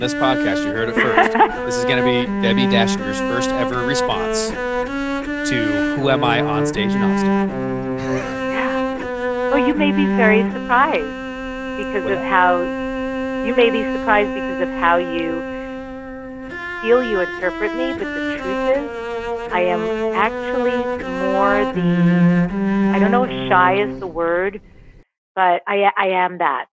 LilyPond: \new Staff \with { instrumentName = "cello" } { \time 4/4 \tempo 4 = 80 d'4 a4 b4 g4 | c'4 b8 a8 b8 cis'8 d'4 | d4 g4 c4 c'4 | b4 g4 c'2~ |
c'1~ | c'2 f'4~ f'16 e'8. | d'8 c'8 ais4 a4 b4 | c'4 f4 g4 c4 | }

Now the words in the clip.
this podcast. You heard it first. This is going to be Debbi Dachinger's first ever response to "Who am I on stage and off stage?" yeah. Well, you may be very surprised because what of up? how you may be surprised because of how you feel you interpret me, but the truth is, I am actually more the I don't know if shy is the word, but I I am that.